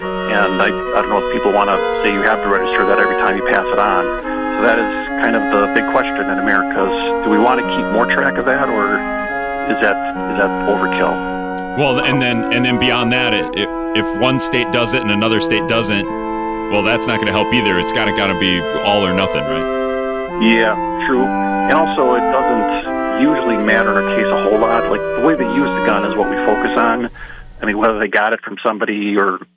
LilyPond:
<<
  \new Staff \with { instrumentName = "flute" } { \time 4/4 \tempo 4 = 71 dis''2 f''4 fis''4 | dis''4 gis''4 f''2~ | f''4 dis''2 f''4 | fis''1 |
gis''2. a''4~ | a''2 e''2 | a''4 g''4 f''4 e''4 | d''4 e''8 d''8 cis''4 b'4 | }
  \new Staff \with { instrumentName = "oboe" } { \time 4/4 ais'4 b'2 cis''4 | b'4 gis'2. | ais'2 gis'2 | ais'2 b'2~ |
b'2. c''4~ | c''1~ | c''4 b'4 a'4 g'8 a'8 | b'4 cis''8 b'8 ais'4 fis'4 | }
  \new Staff \with { instrumentName = "clarinet" } { \time 4/4 fis'2 gis'4 fis'4~ | fis'8 f'8 dis'4 cis'2~ | cis'2 c'4 cis'4~ | cis'2 dis'8 e'8 fis'8 dis'8 |
e'1~ | e'2 a'4 g'4 | f'8 e'8 d'4 c'8 d'8 e'8 f'8 | g'2 cis'8 d'16 e'16 d'4 | }
  \new Staff \with { instrumentName = "bassoon" } { \time 4/4 fis4 b4 ais8 gis8 ais4 | b4 c'4 cis'2 | ais4 fis4 gis4 cis4 | fis2 b8 cis'8 dis'8 b8 |
e'2 e4 a4~ | a2~ a8 b8 c'4 | f4 g4 a8 b8 c'4 | g4 e4 fis4 b,4 | }
>>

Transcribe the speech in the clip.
And I I don't know if people want to say you have to register that every time you pass it on. So that is kind of the big question in America: is do we want to keep more track of that, or is that is that overkill? Well, and um, then and then beyond that, it, it, if one state does it and another state doesn't, well, that's not going to help either. It's got to be all or nothing, right? Yeah, true. And also, it doesn't usually matter in our case a whole lot. Like the way they use the gun is what we focus on. I mean, whether they got it from somebody or